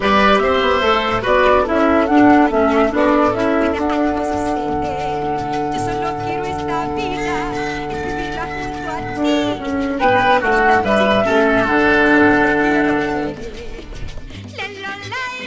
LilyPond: <<
  \new Staff \with { instrumentName = "flute" } { \time 4/4 \tempo 4 = 144 d''4 e''2 d''4 | e''4 fis''4 e''4 d''4 | e''4 fis''2.~ | fis''1~ |
fis''1~ | fis''1 | g''4 fis''4 e''2 | fis''1 | }
  \new Staff \with { instrumentName = "oboe" } { \time 4/4 b'4 c''2 b'4 | a'1~ | a'1~ | a'1~ |
a'1~ | a'1 | b'4 fis'4 b'4 a'4~ | a'1 | }
  \new Staff \with { instrumentName = "clarinet" } { \time 4/4 g'2 a'4 fis'4 | e'4 d'4 cis'4 d'4 | e'4 d'2.~ | d'1~ |
d'1~ | d'1~ | d'2. cis'4 | d'1 | }
  \new Staff \with { instrumentName = "bassoon" } { \time 4/4 g4 c'8 b8 a4 b4 | cis'4 d'4 a4 b4 | cis'4 d'2 d4~ | d1~ |
d1~ | d2 d'4 cis'4 | b4 a4 g4 a4 | d1 | }
>>